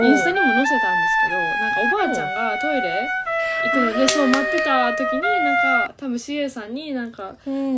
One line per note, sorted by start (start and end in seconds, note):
0.00 0.33 F#5
0.34 0.64 G5
0.64 1.29 A5
1.29 1.94 G#5
1.97 3.25 F#5
3.25 3.91 E5
3.92 5.22 D#5
5.22 5.86 F5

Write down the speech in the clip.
んインスタにも載せたんですけどなんかおばあちゃんがトイレ 行くので、そう待ってた時になんか多分 CA さんになんか「うん。